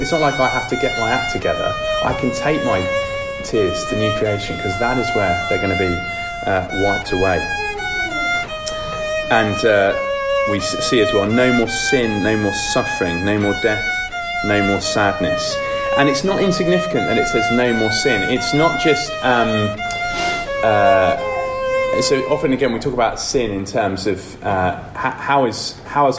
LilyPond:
\new Staff \with { instrumentName = "violin" } { \time 4/4 \tempo 4 = 85 fis''4 f''4 dis''4 cis''4~ | cis''4 dis''4 f''2~ | f''4. fis''8 gis''4 fis''8 f''8 | dis''2 cis''4 dis''4 |
f''8 g''8 gis''2 fis''4 | f''4 dis''4 cis''4 dis''4 | f''4 fis''4 f''4 dis''4 | f''4 cis''4 c''2 | }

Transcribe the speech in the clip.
It's not like I have to get my act together. I can take my tears to new creation because that is where they're going to be uh, wiped away. And uh, we see as well no more sin, no more suffering, no more death, no more sadness. And it's not insignificant that it says no more sin. It's not just. Um, uh, so often again we talk about sin in terms of uh, how is how is